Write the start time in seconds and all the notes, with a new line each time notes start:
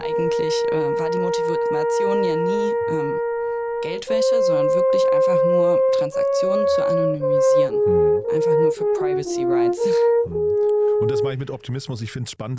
0.00 A#4
4.07 C5
6.11 C#5
7.20 C5
7.69 G#4
8.24 A#4
8.77 G#4
8.97 F#4
9.25 F4
9.77 A#4
10.30 G#4